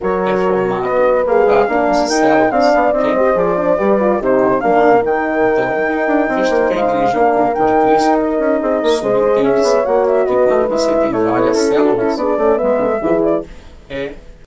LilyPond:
<<
  \new Staff \with { instrumentName = "flute" } { \time 4/4 \tempo 4 = 143 cis''2 dis''4 f''4~ | f''4 g''4 f''4 dis''4 | d''2 c''4 f''4 | g''1 |
f''2 g''4. dis''8~ | dis''2~ dis''8 e''4 fis''8 | e''8 dis''4 e''4 cis''4 a'8~ | a'4 d''4 e''4. d''8 | }
  \new Staff \with { instrumentName = "horn" } { \time 4/4 ais'2 b'2 | ais'2 d''4. c''8~ | c''4 b'4 g'4 ais'4~ | ais'2. c''4~ |
c''4 ais'2.~ | ais'8 gis'8 ais'8 c''4 cis''4.~ | cis''8 b'2 a'4.~ | a'4 gis'8 a'8 b'8 a'8 gis'4 | }
  \new Staff \with { instrumentName = "horn" } { \time 4/4 fis'2. gis'4 | d'4 dis'4 d'4 dis'8 g'8 | gis'8 d'8 g'8 f'8 dis'4 d'4 | dis'1~ |
dis'4 d'4 dis'2~ | dis'4. gis'2 fis'8~ | fis'4. e'2~ e'8 | fis'8 e'8 d'8 cis'8 b4 e'4 | }
  \new Staff \with { instrumentName = "bassoon" } { \time 4/4 fis2 b4 ais8 gis8 | ais4 dis'4 c'8 b8 c'4 | f4 g4 c4 ais4 | dis2 dis'8 d'8 c'8 ais8 |
gis4 ais4 dis4 dis'4 | cis'8 c'8 ais8 gis4 cis'8 b8 ais8~ | ais8 b8 a8 gis4 a8 b8 cis'8 | d'8 cis'8 b8 a8 gis4 e4 | }
>>